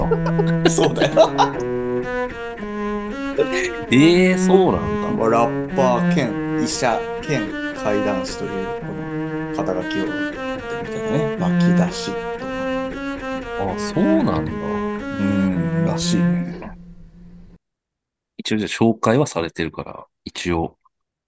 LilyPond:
\new Staff \with { instrumentName = "cello" } { \time 4/4 \tempo 4 = 116 e2 dis8 cis8 b,4 | b8 ais8 gis4 cis'8 c'8 ais8 gis8 | fis4 gis4 cis4 fis8 f8 | dis4 ais4 dis'8 d'8 c'4 |
ais4 dis2 dis'8 d'8 | c'8 ais8 a4 f4 ais4 | c'4 cis'8 c'8 ais8 gis8 g8 dis8 | gis4 cis'4 e4 f4 | }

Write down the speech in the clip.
るそうだよ。ええそうなんだ。まあラッパー兼医者兼怪談師というこの肩書きを持ってるみたいだね。巻き出しとは。あ、そうなんだ。うーん、らしいね。一応じゃあ紹介はされてるから、一応、